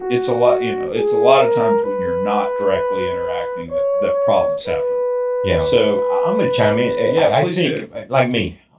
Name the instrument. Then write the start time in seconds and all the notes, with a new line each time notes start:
horn
0.00 F#4
0.95 G#4
1.38 A#4
1.83 B4
3.68 C#5
4.64 B4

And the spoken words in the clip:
It's a lot, you know, it's a lot of times when you're not directly interacting that, that problems happen. Yeah. So- I- I'm gonna chime in. Yeah, I, I please think, like me,